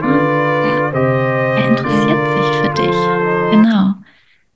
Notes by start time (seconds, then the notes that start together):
0.00 D3 F4 B4 D5
0.91 C3 G4 C5 D#5
1.81 D3 F4 A#4 D5
2.71 F3 A4 C5
3.20 D#4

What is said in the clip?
Ah. Ja. Er interessiert ja. sich für dich. Genau.